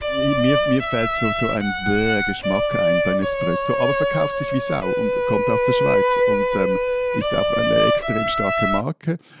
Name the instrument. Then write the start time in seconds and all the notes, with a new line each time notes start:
violin
0.01 D5
0.79 E5
1.60 F#5
2.43 D5
3.21 C#5
4.81 B4
7.20 D5
8.02 E5